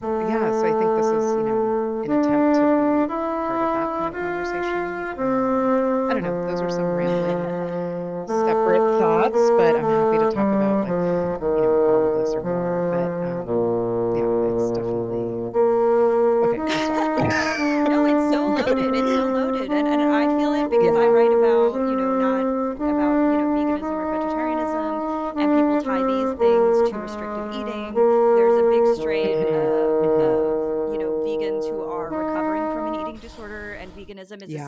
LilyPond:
\new Staff \with { instrumentName = "bassoon" } { \time 4/4 \tempo 4 = 58 a2 d'4 e'4 | f'4 c'4 f2 | a4 ais8 a8 g8 f8 dis4 | f4 ais,2 ais4 |
dis'4 d'4 c'4 d'4 | ais4 c'4 d'4 dis'4~ | dis'8 d'8 c'8 ais8 gis4 ais4 | dis2. dis'4 | }